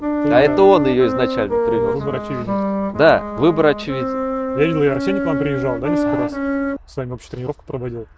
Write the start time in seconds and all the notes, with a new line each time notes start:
0.00 D4
0.98 C4
1.49 A#3
1.98 G#3
2.45 G3
2.93 G#3
3.86 C4
4.84 C#4
5.82 D4
6.30 C#4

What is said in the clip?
Тут, а да, это он ее изначально привел. Выбор очевиден. Да, выбор очевиден. Я видел, и Арсений к вам приезжал, да, несколько раз? С вами общую тренировку проводил.